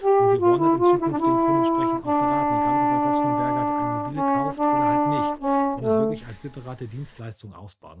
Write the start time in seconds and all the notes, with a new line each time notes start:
0.00 G4
0.37 F4
0.57 E4
0.77 F4
0.98 E4
1.11 D4
1.18 E4
2.01 D4
4.12 C#4
4.54 D4
5.38 C#4
5.78 A3